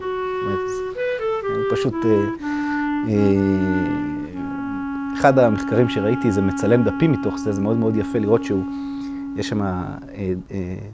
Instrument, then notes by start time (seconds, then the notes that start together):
clarinet
0.00 F#4
0.95 B4
1.19 A4
1.42 G4
1.89 E4
2.39 D4
3.10 C#4
3.32 D4
4.31 C#4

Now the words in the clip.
זאת אומרת, הוא פשוט... אה, אה, אחד המחקרים שראיתי זה מצלם דפים מתוך זה, זה מאוד מאוד יפה לראות שהוא, יש שם אה, אה,